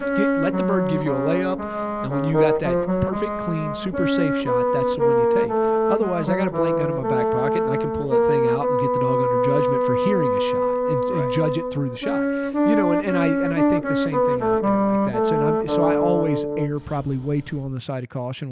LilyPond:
\new Staff \with { instrumentName = "bassoon" } { \time 4/4 \tempo 4 = 115 cis'4 fis4 cis4 gis4 | cis8 dis8 f8 fis8 gis4. cis'8~ | cis'8 b4 ais4 a4 gis8 | fis8 e4 a2 ais8~ |
ais8 b2.~ b8~ | b2. cis'4 | d'4 cis'4 d'8 cis'8 b8 a8 | g4 a4 d2 | }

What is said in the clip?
Get let the bird give you a layup and when you got that perfect clean super safe shot that's the one you take. Yeah. Otherwise I got a blank gun in my back pocket and I can pull that thing out and get the dog under judgment for hearing a shot and, and judge it through the shot. You know and, and I and I think the same thing out there like that. So and I'm so I always err probably way too on the side of caution